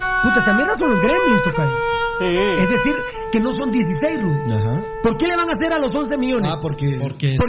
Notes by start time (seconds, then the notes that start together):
0.00 F#4
0.80 B4
1.52 A#4
2.34 B4
3.12 A4